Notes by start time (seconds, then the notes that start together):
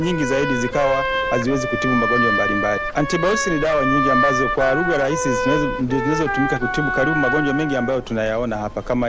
0.00 B4
0.72 C5
1.46 D5
2.94 C#5
3.68 D5
4.57 F#4
5.08 B4
5.89 A4
6.25 G4
6.60 F#4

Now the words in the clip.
nyingi zaidi zikawa haziwezi kutibu magonjwa mbalimbali. Antibiotics ni dawa nyingi ambazo kwa lugha rahisi ndio zinazotumika kutibu karibu magonjwa mengi ambayo tunayaona hapa kama